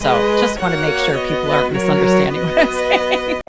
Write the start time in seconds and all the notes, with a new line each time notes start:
0.00 G#3 G#4 B4 D#5
0.55 A#3 F#4 C#5 F#5
1.13 B3 D#5
1.42 B4
1.73 F#3 A#4 C#5
2.26 B3 B4 D#5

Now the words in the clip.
So just want to make sure people aren't misunderstanding what I'm saying.